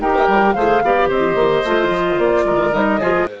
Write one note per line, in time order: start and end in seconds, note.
0.00 0.27 D#4
0.00 0.55 G4
0.00 0.55 A#4
0.00 0.53 G5
0.27 0.55 G3
0.53 0.83 A3
0.53 0.82 G#4
0.53 0.82 C5
0.53 1.07 F5
0.83 1.09 B3
0.83 1.65 G4
0.83 1.08 D5
1.08 1.34 C4
1.08 2.45 C5
1.08 2.19 D#5
1.34 1.62 A#3
1.64 1.88 A3
1.64 2.72 F4
1.88 2.15 F3
2.18 2.44 A#3
2.18 2.73 D5
2.44 2.71 G#3
2.44 3.00 A#4
2.72 3.01 G3
2.72 2.99 D#4
2.72 3.27 D#5
3.00 3.27 F3
3.00 3.27 F4
3.00 3.27 G#4